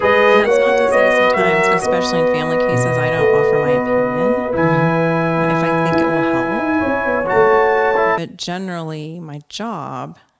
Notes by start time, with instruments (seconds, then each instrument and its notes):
0.00 tuba G#3, trombone G#4, horn B4, trumpet D#5
0.43 tuba A#3, trombone F#4, horn C#5, trumpet F#5
0.91 tuba B3, trumpet D#5
1.13 horn B4
1.33 tuba F#3, horn A#4, trumpet E5
1.81 tuba B3, horn B4, trumpet D#5
2.71 tuba B2
3.18 tuba A3
3.63 tuba B3
4.52 tuba E3, trombone E4, trumpet G#5
5.92 tuba E4
6.57 tuba D#4
6.79 horn C#5
6.85 tuba C#4
7.05 tuba B3
7.26 tuba A3, trombone F#4, trumpet A5
7.96 trombone E4